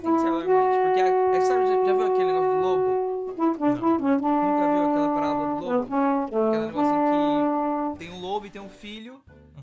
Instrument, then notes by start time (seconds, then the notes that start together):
saxophone
0.00 E4
0.42 F#4
3.35 E4
3.57 D4
3.79 E4
3.99 C#4
4.19 D4
5.63 B3
5.87 C#4
6.28 A3
6.72 D4